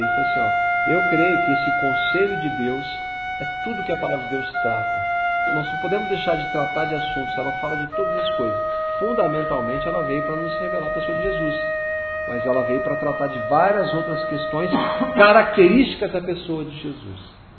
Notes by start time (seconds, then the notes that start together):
0.00 F5
2.25 F#5
4.53 F5
5.62 F#5
7.91 D#5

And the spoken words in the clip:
Ele falou assim: ó, Eu creio que esse conselho de Deus é tudo que a palavra de Deus trata. Nós não podemos deixar de tratar de assuntos, ela fala de todas as coisas. Fundamentalmente, ela veio para nos revelar a pessoa de Jesus. Mas ela veio para tratar de várias outras questões características da pessoa de Jesus.